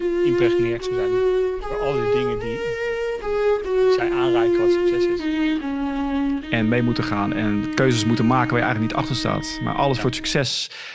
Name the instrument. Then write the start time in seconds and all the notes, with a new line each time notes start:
viola
0.00 F4
0.80 F#4
1.62 G#4
2.40 A#4
3.21 G#4
3.64 F#4
3.99 F4
5.19 D#4
5.60 C#4
6.42 D#4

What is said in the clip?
impregneerd, zo zei hij, door al die dingen die, die, die, zij aanreiken wat succes is. En mee moeten gaan en keuzes moeten maken waar je eigenlijk niet achter staat. Maar alles voor het succes